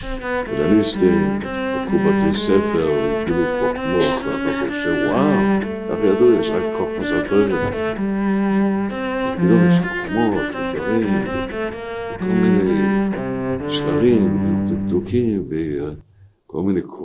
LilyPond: \new Staff \with { instrumentName = "cello" } { \time 4/4 \tempo 4 = 128 c'8 b8 a4 g4 c'4 | g4 gis4 a4 b4 | c'4 cis'4 d'4 g4 | a2. d'8 cis'8 |
b8 a8 g2 c'4 | f4 f'8 dis'8 d'8 c'8 b8 g8 | c'8 a8 ais4 fis4 g4 | c4 d4 g,2 | }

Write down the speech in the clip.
הלניסטים, פתחו בתי ספר והגילו חוכמות, ואחר חושב, וואו, כך ידעו, יש רק חוכמה של התוארת. ופתאום יש חוכמות ודברים, וכל מיני שקרים ודקדוקים, וכל מיני